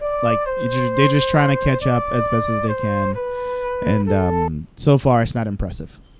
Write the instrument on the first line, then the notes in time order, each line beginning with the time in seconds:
flute
0.00 D5
0.45 C5
1.80 D5
2.68 C5
3.14 B4
4.06 A4